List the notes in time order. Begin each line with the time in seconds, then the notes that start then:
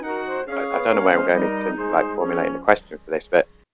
0.00 D#4 F#4 A#4 F#5
0.26 C5
0.45 C#4 G#4 C#5 F5
0.71 B3
0.88 A#3 C#4
1.12 G#3 C5
1.32 G3 D#4 A#4 D#5
1.74 G#3 G#4 C5
2.19 F3 C#4 C#5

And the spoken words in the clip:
I, I, don't know where i'm going in terms of like formulating a question for this but